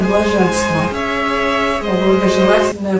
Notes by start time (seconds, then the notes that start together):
0.00 G#3 G#4 C5 G#5
0.90 C#4 C#5 E5
1.80 G#3 C5 D#5
2.27 F#4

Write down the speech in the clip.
блаженство, о благожелательная